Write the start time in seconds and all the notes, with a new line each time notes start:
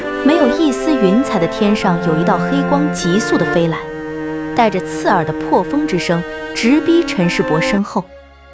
0.00 B3 D4 G4 D5
0.56 C4 E5
1.18 A3 A4
1.80 F3 F5
2.99 D3 F4 A#4
3.58 D#3 D#4 G5
5.99 D#4
6.60 C#4
7.18 C4 C5 A5